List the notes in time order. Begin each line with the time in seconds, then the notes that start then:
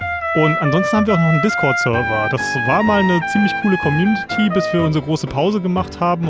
0.00 F5
0.21 E5
0.63 D5
1.07 E5
1.48 F5
1.93 G5
2.36 G#5
2.79 A#5
3.21 G5
3.62 G#5
4.04 G5
4.28 F5
4.49 D#5